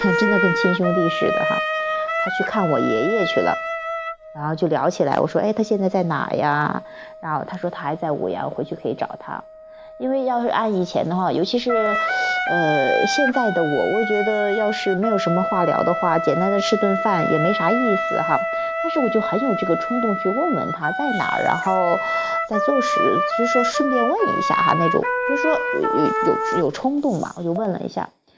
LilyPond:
\new Staff \with { instrumentName = "trumpet" } { \time 4/4 \tempo 4 = 72 ais'4 dis''4. e''16 fis''16 e''4~ | e''4 dis''2.~ | dis''1~ | dis''2 e''8 fis''8 g''4 |
fis''2 e''2~ | e''1~ | e''4 fis''4 e''4 d''4 | e''8 d''8 cis''4 b'4 a'4 | }